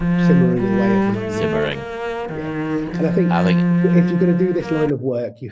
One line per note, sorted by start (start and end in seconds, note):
0.00 0.57 F3
0.58 1.14 G3
1.14 1.72 A3
1.72 2.29 A#3
2.29 2.86 D#3
2.92 4.60 F3
4.60 4.89 A#3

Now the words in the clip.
simmering away at the moment. Simmering. Yeah, and I think I think if you're going to do this line of work, you